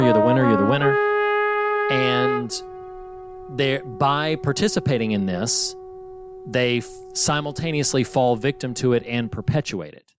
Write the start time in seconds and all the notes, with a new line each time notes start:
0.00 D#4
0.39 C#4
0.81 G#4
2.42 F#4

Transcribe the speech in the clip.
You're the winner. You're the winner. And they by participating in this, they f- simultaneously fall victim to it and perpetuate it.